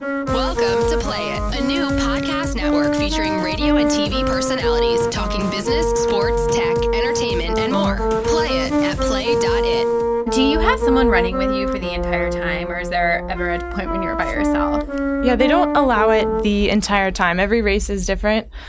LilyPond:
\new Staff \with { instrumentName = "bassoon" } { \time 4/4 \tempo 4 = 117 cis'8 c'8 ais4 gis4 cis'4~ | cis'4 d'4 dis'4 d'4 | c'4 ais4 gis4 ais4~ | ais2~ ais8 a8 g8 a8 |
ais8 c'8 d'8 c'8 ais2 | a4 ais4 c'4 f4~ | f2 f'4 e'4 | d'4 cis'4 d'4 a4 | }